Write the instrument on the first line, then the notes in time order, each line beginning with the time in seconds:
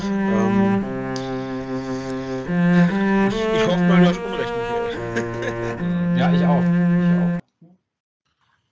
cello
0.00 G3
0.81 C3
2.47 F3
2.90 G3
3.31 A3
3.69 F3
4.10 A#3
4.96 A#2
5.78 F3